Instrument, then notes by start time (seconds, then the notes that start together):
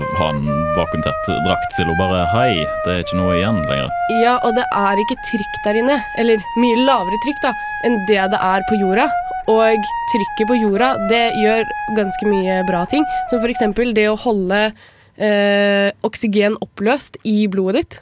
flute
0.00 C5
0.45 D5
0.85 D#5
1.27 F5
1.71 G5
2.16 F5
2.54 D#5
3.01 D5
3.43 D#5
3.87 F5
4.29 F#5
4.71 A#5
5.15 G#5
6.43 A#5
7.29 G#5
8.15 F#5
8.99 F5
9.20 F#5
9.45 G#5
9.88 A#5
10.27 G#5
10.74 E5
11.16 F#5
11.55 G#5
12.00 F#5
12.20 G#5
12.31 A5
12.44 G#5
12.88 F#5
13.26 E5
13.52 F#5